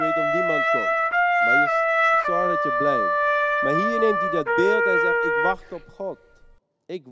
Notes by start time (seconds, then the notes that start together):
0.00 E5
1.12 F5
1.67 E5
2.23 D5
4.45 A#4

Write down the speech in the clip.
weet of niemand komt. Maar je zorgt dat je blijft. Maar hier neemt hij dat beeld en zegt, ik wacht op God. Ik